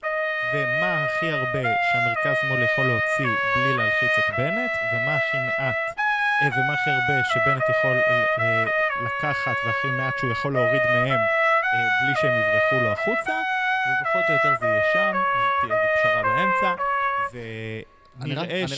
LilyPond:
\new Staff \with { instrumentName = "trumpet" } { \time 4/4 \tempo 4 = 111 dis''2. f''4 | dis''2 cis''4 dis''4 | e''2. gis''4 | fis''4. e''8 dis''4. e''8 |
dis''8 cis''2. dis''8~ | dis''8 e''4 fis''4 dis''4. | e''8 fis''4. e''4 dis''4 | cis''4 dis''4 c''4 cis''4 | }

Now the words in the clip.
ומה הכי הרבה שהמרכז-שמאל יכול להוציא בלי להלחיץ את בנט, ומה הכי מעט, אה, ומה הכי הרבה שבנט יכול ל- לקחת, והכי מעט שהוא יכול להוריד מהם אה, בלי שהם יברחו לו החוצה, ופחות או יותר זה יהיה שם, ותהיה איזו פשרה באמצע, אני רק, ונראה אני ש...